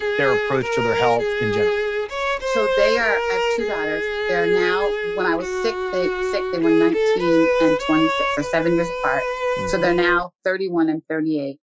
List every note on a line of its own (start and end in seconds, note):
0.00 0.60 G#4
0.60 1.18 A#4
1.18 2.08 G#4
2.09 2.39 C#5
2.40 3.00 C5
3.01 3.58 A#4
3.58 5.38 G#4
5.40 6.60 F#4
6.62 6.92 G#4
6.93 7.19 A4
7.19 7.79 B4
7.79 8.39 C#5
8.39 10.19 B4